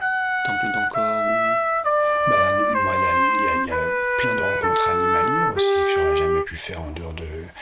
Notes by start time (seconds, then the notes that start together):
0.00 F#5
0.93 E5
1.84 D5
2.74 C5
3.70 B4
4.62 A4
5.56 G4